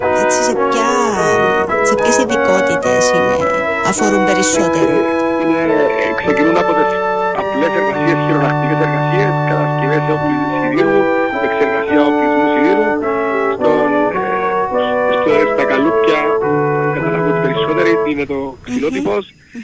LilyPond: <<
  \new Staff \with { instrumentName = "trumpet" } { \time 4/4 \tempo 4 = 106 b'4 cis''4 dis''4 e''8 gis''8 | fis''4 dis''4 e''4 fis''4 | gis''2 a''2~ | a''4 ais''4 a''2~ |
a''2. g''4~ | g''4 fis''2 e''4 | d''4 cis''4 d''4 e''8 d''8 | cis''4 b'2 cis''4 | }
  \new Staff \with { instrumentName = "horn" } { \time 4/4 fis'4. gis'8 ais'4 b'4 | cis''4 b'4. ais'8 b'4~ | b'2 cis''4 d''4~ | d''1~ |
d''2~ d''8 c''8 b'4 | a'2.~ a'8 g'8 | fis'8 gis'8 ais'4 b'2 | a'2 gis'4 a'4 | }
  \new Staff \with { instrumentName = "trombone" } { \time 4/4 dis'4 cis'4 fis'4 e'8 dis'8 | cis'4 fis'4 e'4 fis'4 | e'2. a'4~ | a'4 g'4 fis'2~ |
fis'2. g'4 | e'4 d'2 cis'4 | d'4 fis'2 e'4~ | e'4 fis'4 e'2 | }
  \new Staff \with { instrumentName = "tuba" } { \time 4/4 b4 ais4 gis8 fis8 gis4 | ais4 b4 cis'4 dis'4 | e'2 a4 fis4~ | fis4 g4 d2~ |
d2 d'4 e'4 | cis'4 d'2 a4 | b4 fis4 b4 gis4 | a4 d4 e4 a4 | }
>>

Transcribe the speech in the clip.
έτσι σε, ποια, σε ποιες ειδικότητες είναι, αφορούν περισσότερο; Ε, είναι, ε, ξεκινούν από τις απλές εργασίες, χειρονακτικές εργασίες, κατασκευές οπλισμού σιδήρου, με εξεργασία οπλισμού σιδήρου, στον, ε, στο, στα καλούπια, αν καταλάβω ότι περισσότεροι, είναι το ξυλότυπος,